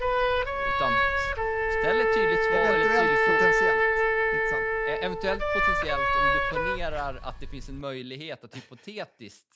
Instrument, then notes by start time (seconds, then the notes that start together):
oboe
0.00 B4
0.45 C#5
1.36 A4
5.39 D5
5.87 C#5
6.54 B4